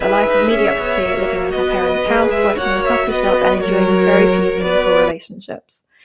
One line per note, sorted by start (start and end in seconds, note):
0.00 0.25 E4
0.00 1.03 G#4
0.00 0.49 B4
0.00 1.51 E5
0.27 0.51 D#4
0.49 0.76 C#4
0.49 1.52 C#5
0.78 1.02 B3
1.02 1.53 A#3
1.02 2.05 F#4
1.51 2.05 B3
1.51 2.55 B4
1.51 2.27 D#5
2.05 2.19 G#3
2.05 2.56 G#4
2.19 2.29 A#3
2.29 2.55 G#3
2.29 2.56 E5
2.55 3.07 A#3
2.55 5.11 F#4
2.55 3.06 C#5
2.55 2.83 F#5
2.85 3.10 E5
3.07 3.57 B3
3.07 3.60 B4
3.07 3.60 D#5
3.57 4.60 F#3
3.57 4.62 A#4
3.57 4.59 C#5
4.59 5.11 B3
4.59 5.11 B4
4.59 5.10 D5